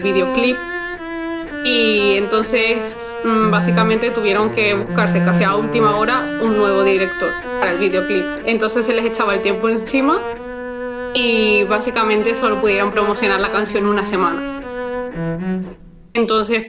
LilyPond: \new Staff \with { instrumentName = "cello" } { \time 4/4 \tempo 4 = 123 c'4 f'4 e'4 d'4 | c'8 ais8 a4 ais4 f4 | ais4 ais,4 f4~ f16 d8.~ | d16 d'4 c'4 f'4 b8 cis'16~ |
cis'16 d'4 a2~ a8.~ | a16 ais4 b2~ b8.~ | b4 c'4 b8 a8 b8 a8 | gis4 cis'4 b4 e8 fis8 | }